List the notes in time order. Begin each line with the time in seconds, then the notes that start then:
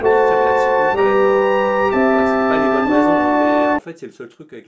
0.00 A3 F#4 C5 A5
0.92 G3 G4 B4 A#5
1.91 C4 E5 A5
2.85 D4 F#4 D5